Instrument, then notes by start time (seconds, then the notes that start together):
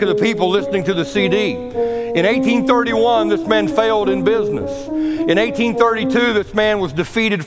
tuba
0.00 G#3
0.57 C#4
1.15 B3
1.73 A#3
2.30 C4
2.88 C#4
3.15 E4
3.45 D#4
3.69 C#4
4.03 C4
4.31 G#3
4.60 C#4
4.86 D#4
5.16 E4
5.44 C#4
5.72 A#3
6.00 C4